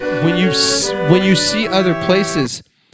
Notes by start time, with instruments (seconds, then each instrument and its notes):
0.00 tuba B3, cello D4, trumpet F#4, clarinet B4
0.39 tuba A3, cello C#4, clarinet C#5
0.81 tuba G3, cello B3, trumpet B4, clarinet D5
1.23 tuba F#3, cello D4
1.61 tuba E3, cello G4, trumpet C#5, clarinet E5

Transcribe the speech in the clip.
when you when you see other places,